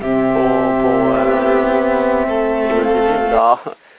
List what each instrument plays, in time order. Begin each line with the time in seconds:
0.00 cello C3, saxophone C4, violin G4, flute E5
1.16 cello B3
2.26 cello A3, violin A4
2.83 flute F5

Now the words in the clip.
på, på uh, i multiteam. Da